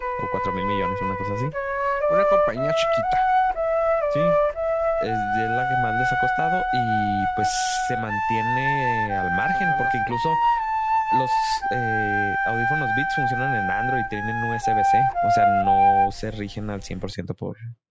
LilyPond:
\new Staff \with { instrumentName = "flute" } { \time 4/4 \tempo 4 = 119 b'2. cis''4 | d''4 e''4 fis''4 e''4 | d''4 e''4 fis''2~ | fis''1 |
a''2 g''2 | ais''4 a''2 g''4~ | g''1 | gis''4 g''4 f''4 g''4 | }